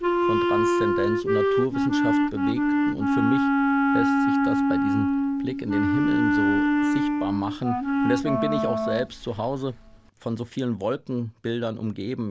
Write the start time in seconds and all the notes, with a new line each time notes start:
0.00 F4
1.23 G4
1.70 C#4
1.87 D4
2.32 C#4
2.53 D4
2.95 C#4
5.66 D4
7.59 B3
7.81 C#4
8.22 A3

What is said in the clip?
von Transzendenz und Naturwissenschaft bewegten. Und für mich lässt sich das bei diesem Blick in den Himmeln so sichtbar machen. Und deswegen bin ich auch selbst zu Hause von so vielen Wolkenbildern umgeben.